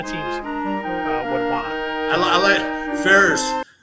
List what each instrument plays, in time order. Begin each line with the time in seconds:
0.00 bassoon G#3, clarinet D#4, oboe C5, flute G#5
0.22 clarinet F4
0.42 clarinet D4, oboe A#4, flute A#5
0.63 bassoon G3
0.79 bassoon F3, clarinet D#4, flute G5
1.03 bassoon D#3
1.21 bassoon A#3, clarinet D4, flute F5
1.62 bassoon D#3, clarinet D#4, flute G5
2.43 bassoon D#4
2.86 bassoon D4
3.24 bassoon C4, oboe C5, flute A5